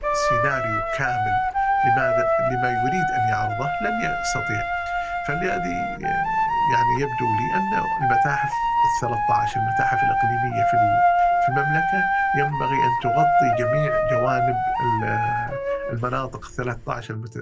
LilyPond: \new Staff \with { instrumentName = "flute" } { \time 4/4 \tempo 4 = 120 d''4 e''4 fis''4 g''4 | e''4 fis''2 f''4~ | f''1 | g''8 a''8 ais''4 a''2 |
g''8 gis''8 ais''4 gis''4 g''4~ | g''4 f''2 g''4~ | g''4 ais''4 f''4 dis''4~ | dis''8 f''8 fis''8 ais''8 gis''4 cis''4 | }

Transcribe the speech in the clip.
سيناريو كامل لماذا لما يريد أن يعرضه لن يستطيع. فالذي يعني يبدو لي أن المتاحف ال 13 المتاحف الإقليمية في في المملكة ينبغي أن تغطي جميع جوانب المناطق 13